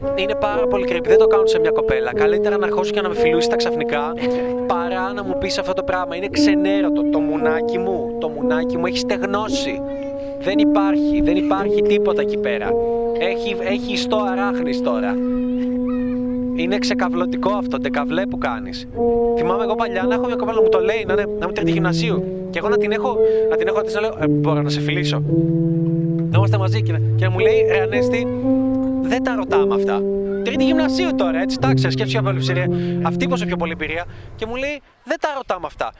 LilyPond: \new Staff \with { instrumentName = "tuba" } { \time 4/4 \tempo 4 = 57 cis'8 b8 a4 gis4 ais4 | b4 cis'4 d'4 ais4 | b4 cis'4 d'4 gis4 | ais4 b2.~ |
b2 ais4 b8 a8 | gis8 e8 fis8 gis8 a4 d4 | e4 a,4 a8 b8 c'4 | g4 c'4 c4 f4 | }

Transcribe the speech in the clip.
είναι πάρα πολύ creepy. Δεν το κάνουν σε μια κοπέλα. Καλύτερα να αρχίσω και να με φιλούσει τα ξαφνικά παρά να μου πεις αυτό το πράγμα. Είναι ξενέρωτο. Το μουνάκι μου, το μουνάκι μου έχει στεγνώσει. Δεν υπάρχει, δεν υπάρχει τίποτα εκεί πέρα. Έχει, έχει ιστό αράχνης τώρα. Είναι ξεκαυλωτικό αυτό, ντεκαβλέ που κάνεις. Θυμάμαι εγώ παλιά να έχω μια κοπέλα να μου το λέει, να, είναι, να μου τρίτη γυμνασίου. Και εγώ να την έχω, να την έχω ρωτήσει να λέω, «Ε, μπορώ να σε φιλήσω. Να είμαστε μαζί και να, και να μου λέει, ρε Ανέστη, δεν τα ρωτάμε αυτά. Τρίτη γυμνασίου τώρα, έτσι, τάξε, σκέψη για πολυψηρία. Αυτή πόσο πιο πολύ εμπειρία. Και μου λέει, δεν τα ρωτάμε αυτά.